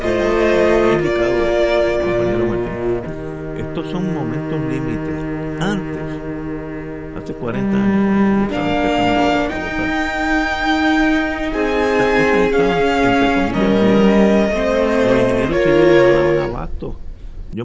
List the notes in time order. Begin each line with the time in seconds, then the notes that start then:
0.00 A3 F4 C5 D#5
0.99 A#3 A#4 D5
2.02 A#2
2.52 D#5
3.01 D#3 G4
7.52 G3
8.49 A#3 D4 F5
9.49 D#4 G5
11.52 C4 G#4 G#5
12.51 C#4 F5
13.52 G3 A#4 D#5
14.48 A3 C4
14.55 C5
15.49 A#3 F4 A#4 C#5